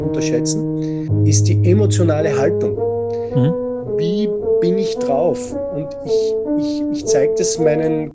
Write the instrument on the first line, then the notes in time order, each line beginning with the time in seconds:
tuba
0.00 D#3
1.08 G#2
2.18 G#3
2.76 A#3
3.30 B3
3.86 G#3
4.42 A3
4.95 B3
5.51 C#4
6.06 A3
6.45 D4
7.05 A3
7.55 A#3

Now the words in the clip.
unterschätzen, ist die emotionale Haltung. Mhm. Wie bin ich drauf? Und ich, ich, ich zeige das meinen